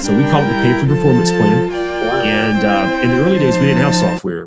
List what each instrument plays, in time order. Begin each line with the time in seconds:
0.00 cello G3, viola D4, violin A#4 G5
0.45 viola E4
0.86 cello F3, viola F4, violin A4 A5
1.68 cello A#3, violin D5 G5
2.52 cello C4, viola E4, violin C5
3.34 cello F3, viola D#4, violin A5